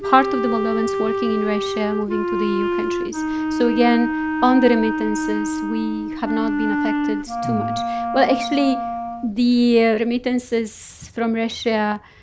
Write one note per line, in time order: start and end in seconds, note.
0.00 2.07 G4
2.07 3.10 F4
3.10 6.20 D#4
6.21 7.24 D4
7.26 9.32 A#3